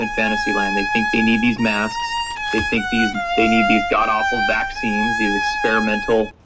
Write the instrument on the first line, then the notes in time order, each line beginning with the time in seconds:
violin
0.00 G#5
1.58 A#5
2.36 G#5
2.76 F#5
3.14 F5
3.96 G5
4.74 G#5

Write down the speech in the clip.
in fantasy land. They think they need these masks. They think these, they need these god awful vaccines, these experimental